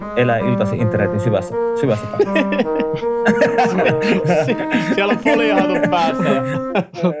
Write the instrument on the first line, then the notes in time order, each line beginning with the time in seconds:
bassoon
0.00 G#3
0.38 G3
0.77 F3
1.50 A#3
1.85 G#3
2.24 G3
2.62 D#3
2.99 A#3
3.74 D#3
4.47 D#4
5.26 D4
6.00 C4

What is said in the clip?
elää iltasi internetin syvässä, syvässä päässä? Siellä on foliohatut päässä. Ja...